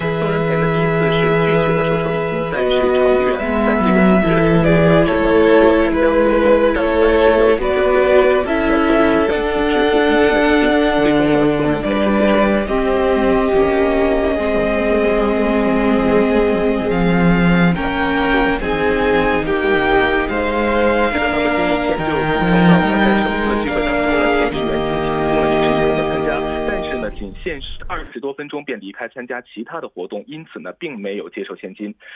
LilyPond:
<<
  \new Staff \with { instrumentName = "violin" } { \time 4/4 \tempo 4 = 71 e''2. dis''4 | e''4. d''8 cis''4 b'4 | cis''4 d''4 e''4 fis''4~ | fis''2 d''4 dis''4~ |
dis''1 | f''4 g''4 gis''4 g''4 | f''2 g''2 | f''4 dis''2. | }
  \new Staff \with { instrumentName = "violin" } { \time 4/4 b'1~ | b'4 a'8 gis'8 a'4 b'4 | a'4 b'4 a'2~ | a'2 b'4 g'4~ |
g'4 gis'2.~ | gis'4 ais'4 gis'4 g'4 | c''4 ais'2.~ | ais'8 gis'8 g'2. | }
  \new Staff \with { instrumentName = "viola" } { \time 4/4 gis'2. fis'4 | b4 e'2.~ | e'4 fis'4 e'4 d'4~ | d'2. c'4 |
cis'4 c'2.~ | c'4 cis'4 dis'2~ | dis'4 d'4 dis'2 | d'4 ais2. | }
  \new Staff \with { instrumentName = "cello" } { \time 4/4 e2. b4 | gis8 fis8 e4 a4 gis4 | a4 b4 cis'4 d'4~ | d'4 d4 g4 c'4 |
ais4 gis2. | f4 ais4 c'4 ais4 | gis4 ais4 dis8 f8 g8 gis8 | ais4 dis2. | }
>>